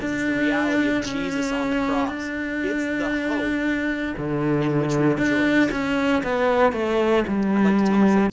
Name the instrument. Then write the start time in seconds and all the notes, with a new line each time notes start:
cello
0.00 D4
1.04 C#4
2.08 D4
4.18 D3
5.17 D4
5.71 C#4
6.23 B3
6.72 A3
7.27 G3